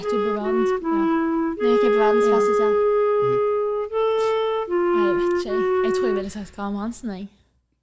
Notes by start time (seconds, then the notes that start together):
0.00 G#4
0.40 F#4
0.80 E4
1.56 G#4
3.89 A4
4.67 F4
5.45 F#4